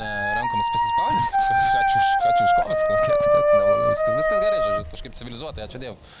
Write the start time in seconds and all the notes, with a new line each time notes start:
0.00 G#5
0.41 A#5
1.32 G5
2.20 F5
2.65 D#5
3.08 D5
3.95 D#5